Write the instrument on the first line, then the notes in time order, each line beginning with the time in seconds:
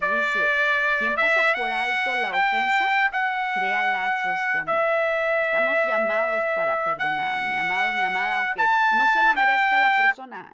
trumpet
0.01 D5
1.17 E5
1.54 F#5
2.32 G5
3.12 F#5
4.66 E5
6.98 F#5
8.57 A5
9.35 G5